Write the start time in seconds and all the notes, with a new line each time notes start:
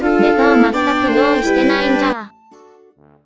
0.00 D4 F4 A4 F5
0.36 C4 E4
0.71 B3 D4 D5 G5
1.07 A3 C5
1.42 G3 E4 B4
1.79 D4